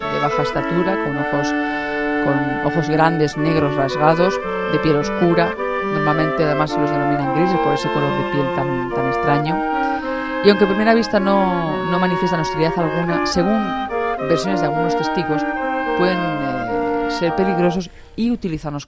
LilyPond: <<
  \new Staff \with { instrumentName = "flute" } { \time 4/4 \tempo 4 = 108 e''2 fis''2~ | fis''2 d''2~ | d''2. e''4 | f''4 g''4 a''2 |
f''4 g''4 gis''2~ | gis''4 ais''2 gis''4 | g''4 f''8 dis''8 f''4 g''4~ | g''4 f''2 g''4 | }
  \new Staff \with { instrumentName = "oboe" } { \time 4/4 cis''8 b'8 a'2.~ | a'2. b'4 | c''4 b'8 c''8 d''4. c''8 | a'4 c''2. |
d''4 ais'4 c''2 | cis''2. c''8 d''8 | dis''4 d''8 dis''8 ais'2 | c''2 ais'2 | }
  \new Staff \with { instrumentName = "clarinet" } { \time 4/4 a'4 e'4 d'2~ | d'2 fis'4. g'8 | a'2 g'2 | f'4 e'4 f'2~ |
f'4 dis'2. | f'4 fis'4.~ fis'16 g'16 fis'8 f'8 | cis'16 c'8. gis'8 g'8 f'8 d'8 dis'4~ | dis'2 d'4 ais4 | }
  \new Staff \with { instrumentName = "bassoon" } { \time 4/4 a8 b8 cis'8 a8 d'4 d4~ | d2 d'4 b4 | fis4 g8 a8 b8 g8 c'4 | d'4 c'8 ais8 a8 g8 f4 |
ais4 dis'8 cis'8 c'4 gis4 | cis'4 fis4 fis'8 f'8 dis'8 d'8 | c'8 gis8 ais8 c'8 d'8 ais8 dis'8 d'8 | c'8 ais8 gis4 ais4 dis4 | }
>>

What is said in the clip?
de, baja estatura, con ojos, con ojos grandes, negros, rasgados, de piel oscura. Normalmente, además, los denominan grises por ese color de piel tan, tan extraño. Y aunque a primera vista no, no manifiestan hostilidad alguna, según versiones de algunos testigos, pueden eh, ser peligrosos y utilizarnos